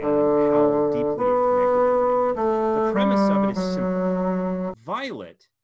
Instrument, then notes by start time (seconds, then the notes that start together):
bassoon
0.00 D3
1.17 B3
2.35 A3
2.93 G3
3.55 F#3